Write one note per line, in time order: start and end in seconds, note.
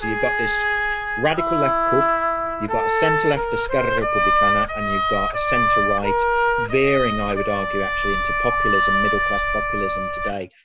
0.00 1.33 G#4
1.35 2.68 E4
2.68 3.35 A4
3.35 3.68 A#4
3.68 4.01 C5
4.01 4.67 D5
4.67 5.33 D#5
5.33 6.00 D5
6.03 6.69 A#4
6.69 7.35 D#5
7.35 10.32 D5